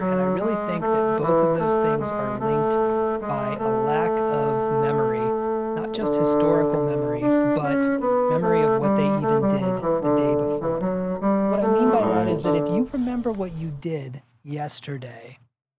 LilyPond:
\new Staff \with { instrumentName = "bassoon" } { \time 4/4 \tempo 4 = 150 fis4 gis4 a4 e4 | a4 gis4 a2 | gis4 a2.~ | a2. d4~ |
d2 d'4 cis'4 | b4 a4 g4 a8 g8 | fis8 e8 d4. e8 fis4 | g4 a4 a,4 d4 | }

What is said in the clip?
And I really think that both of those things are linked by a lack of memory, not just historical memory, but memory of what they even did the day before. What I mean by that is that if you remember what you did yesterday,